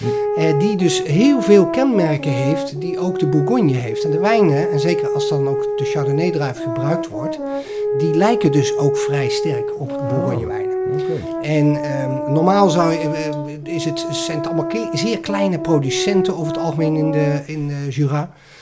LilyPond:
\new Staff \with { instrumentName = "horn" } { \time 4/4 \tempo 4 = 110 gis'4. fis'8 e'4. dis'8 | cis'4 fis'2 gis'4~ | gis'1 | e'4 dis'8 cis'8 gis'2~ |
gis'2 cis'4 fis'4~ | fis'8 e'8 d'2.~ | d'4 e'2. | d'8 e'8 fis'4 e'8. d'16 cis'4 | }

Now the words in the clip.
Eh, die dus heel veel kenmerken heeft die ook de Bourgogne heeft. En de wijnen, en zeker als dan ook de Chardonnay-druif gebruikt wordt, die lijken dus ook vrij sterk op Bourgogne-wijnen. Oké. En ehm, normaal zou, eh, is het, zijn het allemaal zeer kleine producenten over het algemeen in de, in de Jura.